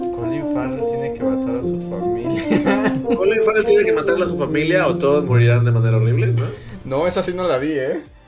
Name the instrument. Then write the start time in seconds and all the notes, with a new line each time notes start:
tuba
0.00 F4
0.21 E4
0.41 D4
0.62 C4
0.76 A#3
1.20 C4
1.62 F3
2.00 F4
2.23 E4
2.43 D4
2.63 C4
3.04 A#3
3.24 A3
3.63 A#3
3.82 A3
4.02 G3
4.24 F3
4.44 D#3
4.87 F3
5.27 A#2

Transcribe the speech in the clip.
Colin Farrell tiene que matar a su familia. Colin Farrell tiene que matar a su familia o todos morirán de manera horrible, ¿no? No, esa sí no la vi, ¿eh?